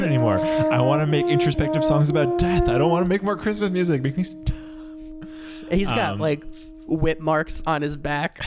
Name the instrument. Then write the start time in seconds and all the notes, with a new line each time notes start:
horn
0.00 D#4
1.06 F4
1.52 D#4
2.08 F4
3.10 D#4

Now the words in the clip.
it anymore. I want to make introspective songs about death. I don't want to make more Christmas music. Make me. St- He's got Um, like whip marks on his back.